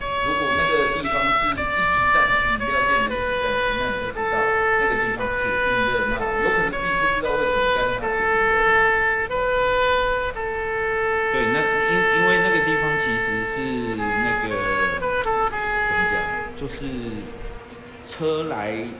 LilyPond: \new Staff \with { instrumentName = "oboe" } { \time 4/4 \tempo 4 = 116 cis''2 e''4 d''4~ | d''4 cis''4 b'2 | a'2 b'2 | a'4 cis''4 b'4. a'8~ |
a'2 b'2 | a'1~ | a'2. gis'4 | cis''4 b'8 a'8 gis'2 | }